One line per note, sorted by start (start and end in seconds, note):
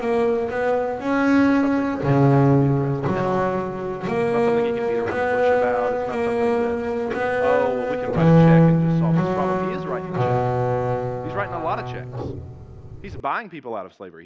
0.00 0.49 A#3
0.49 0.99 B3
0.99 2.01 C#4
2.03 3.05 C#3
3.06 4.07 F#3
4.07 5.08 A#3
5.09 6.10 B3
6.10 7.12 A#3
7.13 8.14 B3
8.15 9.16 E3
9.16 10.16 F#3
10.16 12.19 B2